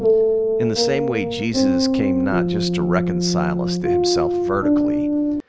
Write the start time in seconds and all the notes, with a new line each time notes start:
0.00 A3
0.75 A#3
1.53 C4
2.31 F3
3.83 F4
4.62 D4